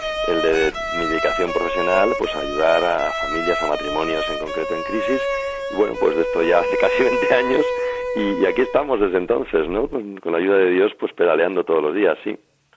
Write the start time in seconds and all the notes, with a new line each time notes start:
0.00 D#5
0.53 F#5
0.73 E5
1.46 C#5
2.23 D#5
2.98 E5
3.71 D#5
4.46 C#5
5.93 B4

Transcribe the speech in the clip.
el de mi dedicación profesional, pues ayudar a familias, a matrimonios en concreto en crisis. Y bueno, pues de esto ya hace casi 20 años y, aquí estamos desde entonces, ¿no? con la ayuda de Dios, pues pedaleando todos los días, sí.